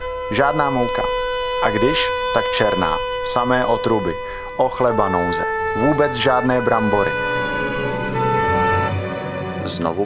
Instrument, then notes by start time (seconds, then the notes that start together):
oboe
0.00 B4
4.88 A4
6.49 B4
8.12 A4